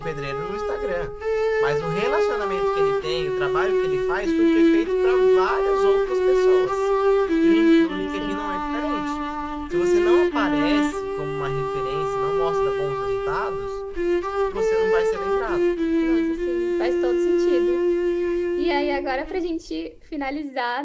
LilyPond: \new Staff \with { instrumentName = "viola" } { \time 4/4 \tempo 4 = 99 gis'2 a'4 gis'4 | g'4 fis'2 e'4 | fis'4 g'4 fis'4 g'4 | e'4 d'2. |
f'4 d'4 g'2~ | g'2. f'8 g'8 | a'4 g'8 f'8 e'4 f'4~ | f'2.~ f'8. dis'16 | }